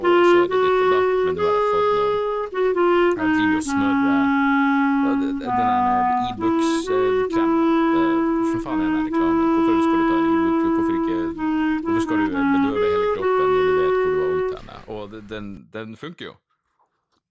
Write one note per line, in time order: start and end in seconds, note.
0.02 0.47 F4
0.47 1.35 F#4
1.35 2.49 G#4
2.51 2.74 F#4
2.74 3.16 F4
3.16 3.61 D#4
3.65 5.43 C#4
5.43 6.34 B3
6.37 6.83 E4
6.83 7.28 F#4
7.28 8.64 E4
8.64 9.09 D#4
9.09 11.35 E4
11.35 11.80 D#4
11.82 12.05 E4
12.05 12.27 D#4
12.30 12.71 C#4
12.71 13.17 G#4
13.19 14.55 F#4